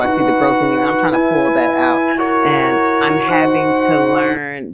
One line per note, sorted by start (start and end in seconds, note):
0.00 1.10 D#4
0.00 1.10 F#4
0.00 2.18 B4
0.00 1.09 F#5
1.10 2.17 E4
1.10 3.26 E4
1.10 2.19 G#5
2.17 4.35 F#4
2.17 3.26 A#4
2.17 3.28 C#5
3.26 4.35 D#4
3.26 4.35 C5
3.26 4.37 F#5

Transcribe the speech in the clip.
I see the growth in you, and I'm trying to pull that out. And I'm having to learn